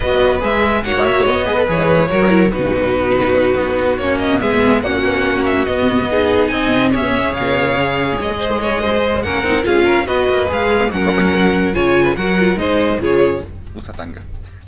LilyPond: <<
  \new Staff \with { instrumentName = "violin" } { \time 4/4 \tempo 4 = 143 dis''4 e''4 fis''8 e''8 dis''4 | cis''2 b'2~ | b'4. cis''8 dis''8 e''4 fis''8~ | fis''4 e''8 dis''2 gis''8~ |
gis''8 e''4 f''2 dis''8~ | dis''2 fis''4 f''4 | dis''4 f''4 fis''2 | gis''4 fis''4 dis''4 cis''4 | }
  \new Staff \with { instrumentName = "violin" } { \time 4/4 b'2 cis''4. b'8~ | b'4 ais'4 fis'2~ | fis'2~ fis'8 gis'4 fis'8~ | fis'2~ fis'8 gis'4 dis''8~ |
dis''8 cis''2.~ cis''8 | c''8 cis''8 c''4 ais'4 gis'8 ais'8 | b'2 ais'2 | cis''8. b'16 ais'4 c''4 gis'4 | }
  \new Staff \with { instrumentName = "viola" } { \time 4/4 fis'4 gis'4 fis'4. gis'16 a'16 | gis'4 fis'8 e'8 dis'2~ | dis'4. cis'4 b4 cis'8~ | cis'4. b4 dis'4.~ |
dis'8 gis'2.~ gis'8~ | gis'2 cis'8 dis'8 f'4 | fis'4 gis'4 cis'2 | f'4 fis'8 f'8 dis'4 f'4 | }
  \new Staff \with { instrumentName = "cello" } { \time 4/4 b4 gis4 ais4 b4 | e4 fis4 b,2~ | b,8 b4 ais4 gis4 ais8~ | ais4. b2 c'8~ |
c'8 cis'4 cis2 gis8~ | gis2 ais8 c'8 cis'4 | b8 ais8 gis4 fis2 | cis4 fis4 gis4 cis4 | }
>>